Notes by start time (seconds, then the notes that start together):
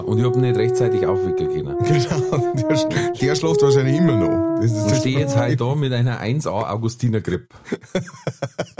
0.00 F#4
1.67 F4
2.12 F#4
2.36 F4
2.54 D#4
2.94 F4
3.19 F#4
3.41 G#4
3.82 E4
4.67 D#4
5.12 C#4